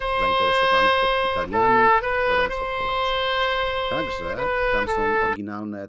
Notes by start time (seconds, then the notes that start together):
0.00 C5
1.51 A4
2.02 B4
2.49 C5
4.37 B4
4.86 A4